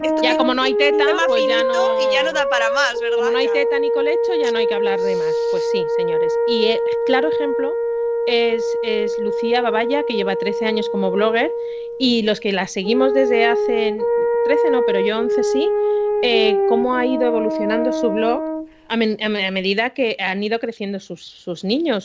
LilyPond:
\new Staff \with { instrumentName = "horn" } { \time 4/4 \tempo 4 = 103 dis'4 gis'4 c''2 | cis''4 ais'2.~ | ais'1~ | ais'1~ |
ais'1~ | ais'2 gis'2 | ais'2 gis'2 | g'4 dis'2. | }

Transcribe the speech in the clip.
Esto Ya tiene como no hay teta, pues ya no- Y ya no da para más, ¿verdad? Como no hay teta ni colecho, ya no hay que hablar de más. Pues sí, señores. Y eh, claro ejemplo es, es Lucía Babaya, que lleva 13 años como blogger, y los que la seguimos desde hace 13 no, pero yo 11 sí, eh, cómo ha ido evolucionando su blog a, men- medida que han ido creciendo sus, sus niños.